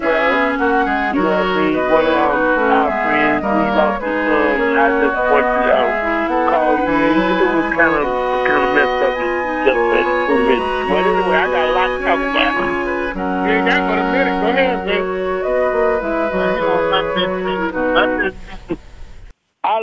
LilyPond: <<
  \new Staff \with { instrumentName = "flute" } { \time 4/4 \tempo 4 = 105 e''4 fis''4 cis''4 dis''8 cis''8 | b'4 e''4 dis''8 cis''8 b'4 | cis''4 dis''4 e''4 fis''4 | gis''2 fis''2 |
gis''2 ais''2 | gis''2. fis''4~ | fis''2 cis''4 dis''4 | e''8 dis''8 cis''2 b'4 | }
  \new Staff \with { instrumentName = "oboe" } { \time 4/4 gis'4 fis'8 gis'8 ais'4 b'4 | fis'4 gis'4 ais'4 gis'4~ | gis'8 fis'4. gis'4 a'8 b'8~ | b'4. cis''8 dis''2~ |
dis''4 cis''4. b'8 cis''8 ais'8 | dis''4 cis''4. b'8 ais'4~ | ais'2. b'4~ | b'2~ b'8 ais'8 fis'4 | }
  \new Staff \with { instrumentName = "clarinet" } { \time 4/4 cis'2 fis'4. e'8 | dis'8 cis'8 b4 ais4 dis'4 | cis'4 b4. e'4 dis'8 | e'2 fis'2 |
f'8 dis'8 f'4 fis'2~ | fis'4. dis'8 f'4 cis'4~ | cis'2 fis'2 | e'8 fis'8 gis'4 fis'8. e'16 dis'4 | }
  \new Staff \with { instrumentName = "bassoon" } { \time 4/4 cis'8 b8 ais8 gis8 fis4 b4~ | b8 a8 gis4 g4 gis4 | ais4 b4 gis4 b4 | e8 fis8 gis8 e8 b2~ |
b4 ais8 b8 ais8 gis8 fis4 | b4 cis'4 cis4 fis4~ | fis2. b8 ais8 | gis8 fis8 e4 fis4 b,4 | }
>>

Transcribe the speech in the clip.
well. You know what I mean? One of um, our friends, he lost his son, and I just wanted to um, call you. It, it was kind of kind of messed up to just had a few minutes, but anyway, I got a lot to talk about. You ain't got but a minute. Go ahead, Vince. Well, he gonna my best friend. I